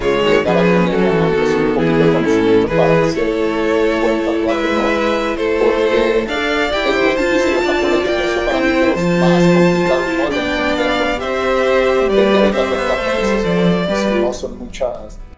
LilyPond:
<<
  \new Staff \with { instrumentName = "violin" } { \time 4/4 \tempo 4 = 134 cis''4 b'4 a'2 | gis'4 a'4 b'4 cis''4~ | cis''2 e''2 | c''2 f''4 g''4 |
a''2 g''2 | a''2. g''4 | f''4 e''2 d''4 | e''2 d''2 | }
  \new Staff \with { instrumentName = "violin" } { \time 4/4 f'8 fis'8 gis'4 fis'2 | e'2 gis'4 a'4~ | a'2 b'2 | a'2 d''4. c''8~ |
c''4 d''2 c''4~ | c''2. d''4~ | d''4 c''2 b'4 | c''2. b'4 | }
  \new Staff \with { instrumentName = "viola" } { \time 4/4 gis4 cis'2 b4~ | b4 cis'4 e'2~ | e'1~ | e'2 a'4 g'4 |
f'2. e'4 | f'2~ f'8 e'8 d'4~ | d'4 g'2.~ | g'4 a'2 g'8 f'8 | }
  \new Staff \with { instrumentName = "cello" } { \time 4/4 cis8 dis8 f4 fis8 e8 dis4 | e4 a,4 e4 a4~ | a2 gis2 | a2 d'4 e'4 |
f'8 e'8 d'8 c'8 ais4 c'4 | f2 f'4 b4~ | b4 c'2 g4 | c'8 b8 a8 g8 f4 g4 | }
>>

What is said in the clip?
llegar a tener, aunque sea un poquito de conocimiento para hacer buen tatuaje, ¿no? Porque es muy difícil. El japonés, yo pienso, para mí es de los más complicados, ¿no? El entenderlo, ¿no? Entender el tatuaje japonés es muy difícil, ¿no? Son muchas.